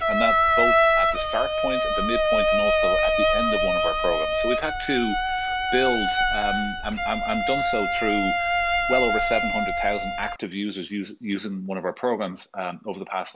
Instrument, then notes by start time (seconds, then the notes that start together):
violin
0.00 E5
1.14 D#5
4.63 F#5
6.96 F5